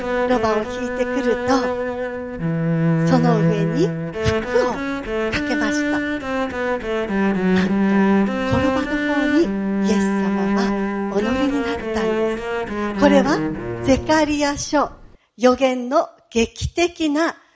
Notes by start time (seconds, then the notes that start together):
0.00 B3
0.34 A3
0.63 B3
2.39 E3
4.13 A3
4.44 B3
4.73 C#4
5.05 A3
5.32 D4
6.20 C4
6.51 B3
6.82 A3
7.08 G3
7.35 F#3
7.68 G3
8.26 C4
8.83 D4
9.43 G3
11.22 C4
11.49 A#3
11.81 A3
12.37 A#3
12.68 G#3
12.95 G3
13.26 D#3
13.57 A#2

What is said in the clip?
ロバを引いてくると、その上に服をかけました。なんと、転ばの方にイエス様はお乗りになったんです。これはゼカリア書予言の劇的な